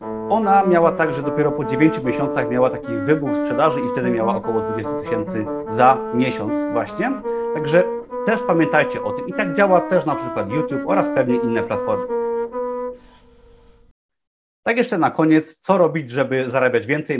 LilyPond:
\new Staff \with { instrumentName = "bassoon" } { \time 4/4 \tempo 4 = 149 a,4 a8 g8 fis8 e8 d4 | a4 d2 cis'4 | d'4 b4 fis8 g8 a4 | d8 e8 fis8 d8 a2 |
d'4 gis4 ais2 | b2. cis'4 | dis'4 e'4 b8 cis'8 d'4 | ais4 b4 ais4 b4 | }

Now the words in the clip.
ona miała tak, że dopiero po 9 miesiącach miała taki wybuch sprzedaży i wtedy miała około 20 tysięcy za miesiąc właśnie. Także też pamiętajcie o tym. I tak działa też na przykład YouTube oraz pewnie inne platformy. Tak jeszcze na koniec, co robić, żeby zarabiać więcej?